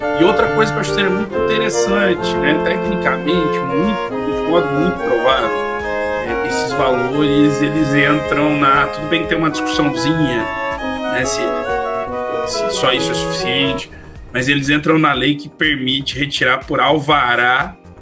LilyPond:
<<
  \new Staff \with { instrumentName = "clarinet" } { \time 4/4 \tempo 4 = 139 f''2 ais'4 c''4 | d''4 c''2.~ | c''8 cis''4 dis''4 f''4 g''8~ | g''8 gis''2 fis''4 f''8~ |
f''8 dis''2.~ dis''8~ | dis''2 fis''4 gis''4 | a''4 gis''8 fis''8 e''4 fis''8 e''8 | dis''4 e''8 dis''8 cis''2 | }
  \new Staff \with { instrumentName = "violin" } { \time 4/4 a'2 g'4 f'4~ | f'2.~ f'8 a'8~ | a'8 ais'4 gis'2 cis''8~ | cis''4. c''4 ais'4 gis'8 |
ais'8 c''2.~ c''8~ | c''2 b'2 | cis''4 dis''4 cis''2 | b'2. ais'4 | }
  \new Staff \with { instrumentName = "trombone" } { \time 4/4 d'2. c'4 | ais4 a2~ a8 f'8~ | f'4. dis'4 cis'4. | dis'8 f'4 dis'4 cis'8 dis'8 f'8 |
g'8 gis'2.~ gis'8~ | gis'2 fis'4 e'4~ | e'4 dis'4 gis'4 fis'4~ | fis'4 e'8 fis'8 gis'4 fis'8 e'8 | }
  \new Staff \with { instrumentName = "tuba" } { \time 4/4 d'4 d4 g4 a4 | ais4 f2.~ | f8 ais4 c'4 cis'8 c'8 ais8~ | ais8 gis2 ais8 c'8 cis'8~ |
cis'8 gis2.~ gis8~ | gis2 dis'4 e'4 | cis'4 c'4 cis'8 b8 ais4 | b8 ais8 gis8 fis8 e4 fis4 | }
>>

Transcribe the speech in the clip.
E outra coisa que eu acho que seria muito interessante, né? Tecnicamente, muito, de modo muito provável, é, esses valores eles entram na. Tudo bem que tem uma discussãozinha, né? Se, se só isso é suficiente mas eles entram na lei que permite retirar por alvará